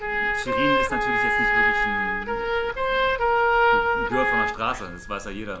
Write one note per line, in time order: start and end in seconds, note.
0.00 0.46 G#4
0.46 0.90 C5
0.90 2.26 G#4
2.26 2.72 A#4
2.75 3.19 C5
3.19 4.11 A#4
4.11 4.56 G#4